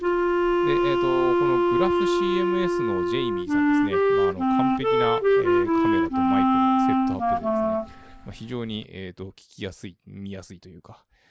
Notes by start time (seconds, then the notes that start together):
0.00 F4
3.46 D4
3.89 G4
4.36 C4
4.80 A4
5.21 G4
5.43 F4
5.64 E4
6.09 C4
7.17 A#3
7.41 A3